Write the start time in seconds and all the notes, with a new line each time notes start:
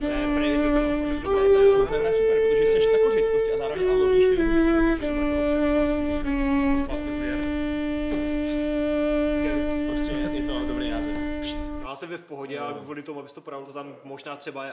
0.00 D4
1.24 G4
1.88 A4
3.74 F#4
4.37 E4
5.00 D4
6.24 C#4
6.91 D4